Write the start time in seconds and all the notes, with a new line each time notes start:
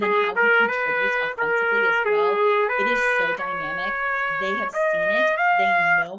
0.01 G#4
0.35 A#4
0.67 B4
1.37 A#4
2.05 G#4
2.68 B4
3.37 C#5
4.73 D#5
5.37 F5